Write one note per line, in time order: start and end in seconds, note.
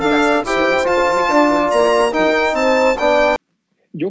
0.00 0.44 D4
0.00 0.43 A4
0.00 0.45 D5
0.00 0.42 F5
0.44 0.86 E4
0.44 0.84 G4
0.44 1.30 C5
0.44 0.86 G5
0.84 2.10 F4
0.84 1.28 F4
0.84 1.70 A5
1.29 1.71 D4
1.29 2.11 D5
1.70 2.12 A#3
1.70 2.12 A#5
2.11 2.95 D#4
2.11 2.53 D#4
2.11 2.54 A#4
2.11 2.55 G5
2.53 2.95 C4
2.53 2.98 C5
2.53 2.97 A5
2.98 3.36 B3
2.98 3.36 D4
2.98 3.36 D5
2.98 3.36 G5